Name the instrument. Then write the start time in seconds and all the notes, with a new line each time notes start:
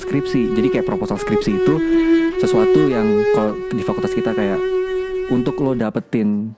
viola
0.01 F#4
1.15 G#4
1.48 F#4
1.75 E4
2.32 F#4
2.90 G#4
3.47 F#4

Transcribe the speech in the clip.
skripsi. Jadi kayak proposal skripsi itu sesuatu yang kalau di fakultas kita kayak untuk lo dapetin